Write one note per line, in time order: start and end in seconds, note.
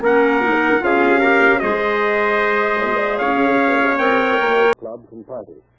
0.00 0.79 A#3
0.00 0.42 C#4
0.00 0.82 A#4
0.00 0.84 F#5
0.42 0.79 D#4
0.79 1.62 C#4
0.79 1.19 F4
0.79 1.19 G#4
0.79 1.59 F5
1.19 1.60 G4
1.19 1.59 A#4
1.59 3.19 G#3
1.59 3.97 G#4
1.59 3.19 C5
1.59 3.17 D#5
3.18 3.98 C#4
3.18 4.73 C#5
3.18 3.97 F5
3.98 4.38 C4
3.98 4.73 A#4
3.98 4.73 G5
4.40 4.73 A#3